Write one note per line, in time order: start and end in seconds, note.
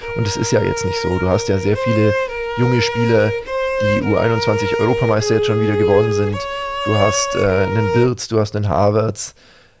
0.01 1.73 A#4
1.73 2.28 C5
2.28 3.43 A#4
3.46 4.01 C5
4.01 5.16 A#4
5.19 6.33 G#4
6.33 7.48 C#5
7.50 8.07 A#4